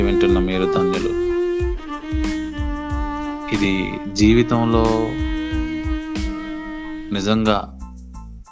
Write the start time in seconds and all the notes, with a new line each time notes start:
0.00 F4
0.52 G4
0.99 F4
1.78 D#4
1.87 D4
2.01 D#4
2.52 D4
4.28 D#4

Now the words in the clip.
వింటున్న మీరు ధన్యులు. ఇది జీవితంలో నిజంగా